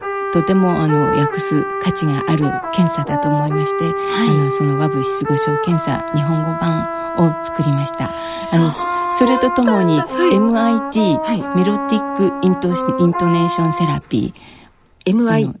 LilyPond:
\new Staff \with { instrumentName = "trombone" } { \time 4/4 \tempo 4 = 137 g'2 a'4 g'4~ | g'4. fis'8 e'4 d'4 | g'1 | a'4 e'2.~ |
e'1 | f'2 e'4 c'4 | cis'4 dis'4 cis'2~ | cis'4 c'4 f'2 | }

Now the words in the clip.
とてもあの訳す価値がある検査だと思いまして、はい、あのその和部失語症検査日本語版を作りました。あの それとともに、はい、MIT、はい、メロティックイントイントネーションセラピー MIT。